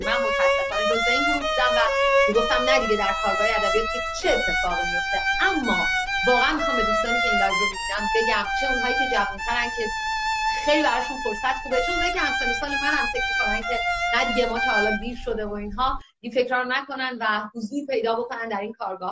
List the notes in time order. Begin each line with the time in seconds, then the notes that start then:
0.02 C#5
0.71 D#5
0.93 F5
1.40 D#5
1.86 C#5
2.35 D#5
2.80 E5
4.22 F#5
4.70 G5
5.63 F#5
6.06 G5
6.58 E5
7.05 F5
7.49 C6
7.73 A#5
7.97 A5
8.44 G5
9.37 A5
11.70 F5
12.15 G5
12.68 G#5
13.14 G5
13.62 F5
14.55 G5